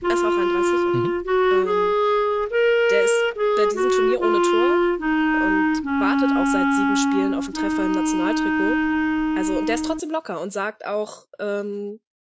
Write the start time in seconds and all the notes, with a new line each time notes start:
0.02 F4
1.24 F#4
1.64 G#4
2.50 A#4
3.35 G#4
3.73 F#4
4.18 F4
4.98 D#4
5.82 C#4
7.52 D#4